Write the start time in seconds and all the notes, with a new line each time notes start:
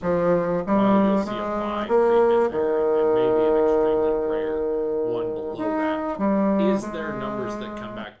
0.01 F3
0.66 G3
1.25 G#3
1.88 A#3
2.51 D#3
5.57 D#4
6.18 G3
6.80 G#3